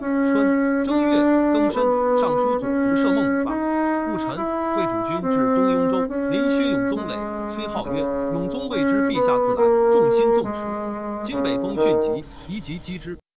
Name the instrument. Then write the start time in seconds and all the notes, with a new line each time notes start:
bassoon
0.00 C#4
0.88 D4
1.73 B3
2.60 C#4
3.47 D#4
4.36 E4
5.22 C4
6.08 C#4
6.94 G#3
7.83 C#3
8.69 C#4
9.13 B3
9.56 A#3
10.42 G#3
11.30 C#3
11.74 D#3